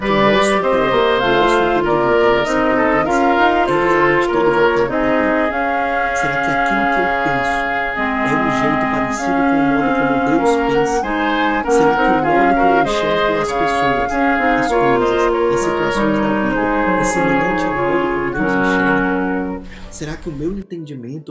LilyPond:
<<
  \new Staff \with { instrumentName = "flute" } { \time 4/4 \tempo 4 = 98 d''4 dis''4 f''4 d''4 | dis''4 f''4 c''4 cis''4 | dis''4 f''2.~ | f''4 dis''2 f''4~ |
f''4. fis''8 gis''4 fis''4 | f''4 dis''4 f''2~ | f''8 dis''8 cis''2 c''4 | cis''2 ais'2 | }
  \new Staff \with { instrumentName = "oboe" } { \time 4/4 b'4 c''2 ais'4~ | ais'8 a'8 ais'4 a'4 ais'4 | gis'1~ | gis'1~ |
gis'4 ais'4 c''4 ais'4 | gis'8 ais'8 c''4 cis''4 gis'4 | cis''8 c''8 ais'2 gis'4~ | gis'2 fis'2 | }
  \new Staff \with { instrumentName = "clarinet" } { \time 4/4 g'2 f'2 | dis'4 f'2. | dis'4 cis'2.~ | cis'4 c'2 cis'4~ |
cis'2 dis'4 cis'8 dis'8 | f'8 fis'8 gis'2 cis'8 dis'8 | f'2 dis'2 | cis'8 dis'8 f'4 cis'2 | }
  \new Staff \with { instrumentName = "bassoon" } { \time 4/4 g4 c'8 ais8 a4 ais4 | c'4 cis'8 dis'8 f'4 ais4 | c'4 cis'2 cis4~ | cis4 gis2 cis'4 |
c'4 ais4 gis4 ais8 c'8 | cis'4 gis4 cis4 cis'8 c'8 | ais4. gis8 g4 gis8 fis8 | f4 cis4 fis2 | }
>>